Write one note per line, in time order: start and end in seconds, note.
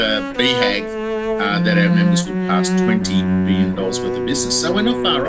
0.00 0.35 C#4
0.35 0.72 B3
0.75 1.50 A3
1.50 2.25 F3
2.25 3.00 F#3
3.00 3.75 F#2
3.75 5.25 B2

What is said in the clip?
a BHAG uh, that our members would pass $20 billion worth of business. So we're not far